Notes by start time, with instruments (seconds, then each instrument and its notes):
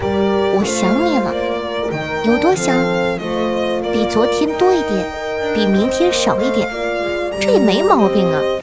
0.00 double bass G3, horn G4 A#4, violin D5
0.61 double bass A3, horn F4 C5, violin F5
1.26 double bass A#3, violin D5
1.57 horn A#4
1.90 double bass D#3, horn D#4, violin G5
2.24 horn D4
2.54 double bass F3, horn C4 A4, violin F5
3.18 double bass A3, horn F4 C5, violin D#5
3.82 double bass A#3, horn A#4, violin D5
4.45 double bass D#4, horn D#4, violin G5
5.11 horn A#4 D#5
5.41 double bass D4
5.74 double bass C4, horn C5
6.07 double bass A#3
6.38 double bass A3, violin F5
6.69 double bass A#3, horn F4 D5
7.01 double bass G#3
7.31 double bass G3, horn G4, violin A#5
7.97 double bass C4, horn C5, violin D#5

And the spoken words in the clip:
：“我想你了，有多想？比昨天多一点，比明天少一点，这也没毛病啊，